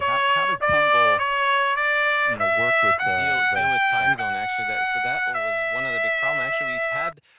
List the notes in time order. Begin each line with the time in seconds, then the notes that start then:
0.00 C#5
0.60 D5
1.19 C#5
1.76 D5
2.39 E5
2.98 F#5
3.55 G5
4.18 F#5
5.34 E5